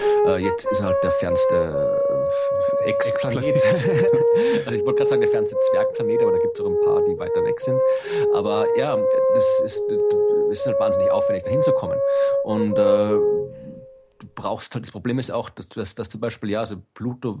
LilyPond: \new Staff \with { instrumentName = "horn" } { \time 4/4 \tempo 4 = 142 gis'4 ais'8 c''8 cis''4 c''4 | cis''1 | c''4 ais'2 gis'4~ | gis'4 c''4 ais'4. gis'8~ |
gis'4 ais'4 c''4 gis'4 | ais'4 c''2 gis'4~ | gis'4 cis''2 c''4 | cis''4. c''16 ais'16 c''4 gis'4 | }